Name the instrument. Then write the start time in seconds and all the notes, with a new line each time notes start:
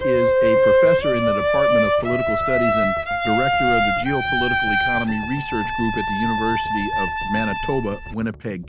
violin
0.00 C5
1.01 D5
2.04 E5
3.05 F5
4.04 G5
5.07 A5